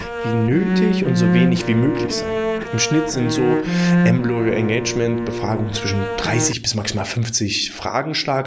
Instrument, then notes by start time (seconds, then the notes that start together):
cello
0.00 A#3
0.51 F#3
1.04 F3
1.58 A#2
2.09 A3
2.62 A#3
3.12 D#3
3.65 F3
4.18 A#2
5.72 A#3
6.24 D#3